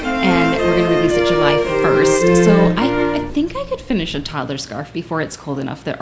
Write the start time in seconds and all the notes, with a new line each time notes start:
0.00 A3 C4 C5 F5
0.57 F4 D#5
1.09 A#3 A#4 D5
1.64 D#3 G4 C5
2.18 F3 F4 A4
2.49 D#4
2.75 A#2 D4 F4 A#4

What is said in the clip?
and we're going to release it July 1st. So I, I think I could finish a toddler scarf before it's cold enough that